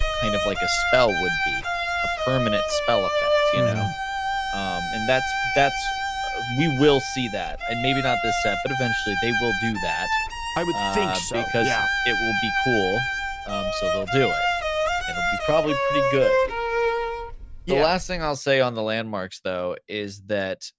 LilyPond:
\new Staff \with { instrumentName = "violin" } { \time 4/4 \tempo 4 = 111 dis''4 f''4 g''4 f''4 | dis''4 d''2 g''4~ | g''1~ | g''2 f''2 |
g''2 a''4 ais''4~ | ais''4 g''2.~ | g''4 dis''4 f''4 dis''8 f''16 fis''16 | f''8 dis''8 cis''4 c''8 ais'4. | }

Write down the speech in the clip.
kind of like a spell would be a permanent spell effect. You know. Mm-hmm. um and that's that's we will see that and maybe not this set but eventually they will do that I would think uh, so. because yeah. it will be cool um so they'll do it and it'll be probably pretty good the Yeah. last thing i'll say on the landmarks though is that